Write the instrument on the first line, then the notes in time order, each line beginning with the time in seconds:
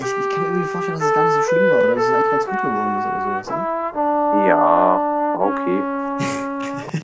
trombone
0.01 G4
0.99 A4
1.47 B4
1.96 A4
2.46 F#4
3.49 E4
3.93 D4
5.40 C#4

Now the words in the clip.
Ich, ich kann mir irgendwie vorstellen, dass es gar nicht so schlimm war oder dass es eigentlich ganz gut geworden ist oder sowas, ne? Ja, war okay.